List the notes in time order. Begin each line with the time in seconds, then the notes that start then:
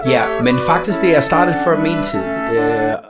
0.00 A3 A4 C#5 E5
0.23 G4
0.41 B3 F#4 B4 D5
0.85 C#4 E4 A4 E5
1.26 D4 F#5
1.50 C#4
1.68 G3 D4 B4 E5
2.12 A3 C#4 A4
2.53 D3 D4 F#5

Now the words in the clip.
Ja, men faktisk det er startet før min tid. Øh,